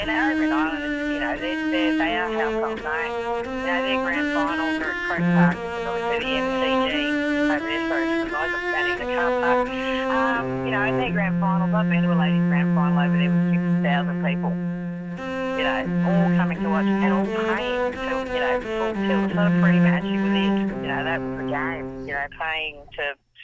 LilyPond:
\new Staff \with { instrumentName = "cello" } { \time 4/4 \tempo 4 = 87 dis'4 d'4 dis'4 a4 | ais4 c'4 d'8 dis'8 f'8 f8 | ais4 c'4 d'4 e'4 | f'4 b4 c'4 c4 |
f1~ | f2 c'4 f4 | g4 a8 b8 c'8 b8 a8 g8 | f4 g4 c2 | }